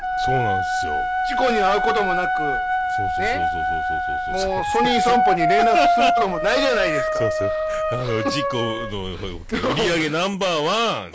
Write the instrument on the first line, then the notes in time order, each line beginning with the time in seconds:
flute
0.00 F#5
4.48 G#5
4.91 F#5
5.37 F5
6.27 D#5
8.04 C#5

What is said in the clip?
そうなんですよ。事故に遭うこともなく、そうそうそうそうそうそうそうそう。もうソニー損保に連絡することもないじゃないですか。そうそう。あの、事故の売り上げナンバーワン。